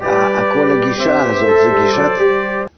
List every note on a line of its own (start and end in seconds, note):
0.00 0.97 G3
0.00 1.46 G4
0.00 0.98 B4
0.00 0.98 D5
0.97 1.21 C4
0.97 2.68 C5
0.97 1.92 E5
1.21 1.43 B3
1.43 1.67 A3
1.43 2.18 A4
1.70 1.94 G3
1.92 2.18 F#3
1.92 2.65 D5
2.18 2.66 G3
2.18 2.66 G4